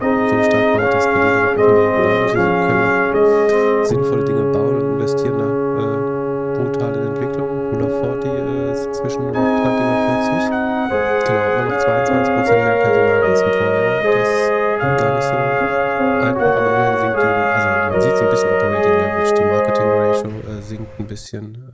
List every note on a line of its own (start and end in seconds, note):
0.00 0.77 C4
0.00 0.80 D#4
0.00 10.87 G#4
0.00 0.78 D#5
0.77 1.55 C#4
0.77 1.57 C#4
0.77 1.56 F5
1.56 1.95 G#3
1.56 2.34 C4
1.56 2.35 D#5
1.96 2.35 F#3
2.34 2.71 F3
2.34 3.50 C#4
2.34 3.13 F5
2.71 3.10 F#3
3.12 3.89 G#3
3.12 3.91 D#5
3.50 3.89 C4
3.89 7.79 C#3
3.89 9.33 C#4
3.89 9.33 F5
7.79 9.34 C#4
9.33 10.90 C4
9.33 10.89 D#4
9.33 10.50 G#5
10.51 11.68 F#5
10.87 11.67 G#3
10.87 12.45 G#4
10.87 11.65 C5
11.67 12.06 C#4
11.67 14.04 C#5
11.67 13.21 F5
12.07 12.46 C4
12.45 12.84 A#3
12.45 14.01 A#4
12.84 13.23 G#3
13.21 14.01 F#3
13.21 14.77 D#5
14.01 14.79 G#3
14.01 16.34 G#4
14.01 14.80 C5
14.79 15.59 C#3
14.79 19.48 C#5
14.79 16.35 F5
15.59 15.97 C#4
15.97 16.36 C4
16.34 17.12 A#3
16.34 17.12 F#4
16.34 17.16 F#5
17.12 17.90 G#3
17.12 17.92 G#4
17.12 17.90 F5
17.90 18.70 F#3
17.90 18.70 A#4
17.90 20.24 D#5
18.70 20.26 G#3
18.70 20.26 G#4
19.48 20.26 C5